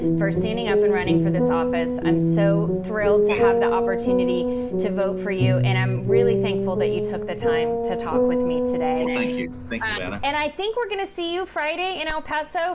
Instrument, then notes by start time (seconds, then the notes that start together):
tuba
0.00 E3
0.35 F#3
0.66 G#3
1.05 E3
1.36 B3
2.02 E3
2.66 F#3
3.02 G#3
3.37 A#3
4.04 B3
4.71 F#3
5.39 B2
6.06 G3
6.74 G#3
7.41 A#3
8.12 B3